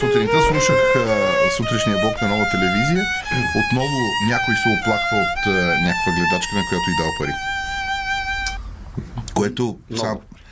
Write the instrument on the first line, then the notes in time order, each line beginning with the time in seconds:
violin
0.00 G#4
0.26 A#4
0.52 C5
1.06 C#5
1.62 D#5
2.16 F5
2.95 F#5
3.24 G#5
3.79 A#5
4.31 G5
4.82 F5
5.35 G5
5.88 A5
6.42 A#5
7.23 G5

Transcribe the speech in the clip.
Сутринта слушах а, сутрешния блок на нова телевизия. Отново някой се оплаква от а, някаква гледачка, на която и дал пари. Което, сам,